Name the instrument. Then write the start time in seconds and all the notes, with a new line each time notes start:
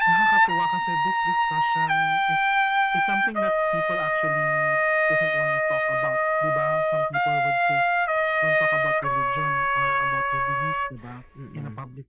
trumpet
0.00 A5
0.48 A#5
1.88 G5
3.35 D#5
7.13 F5
8.07 D#5
9.03 C#5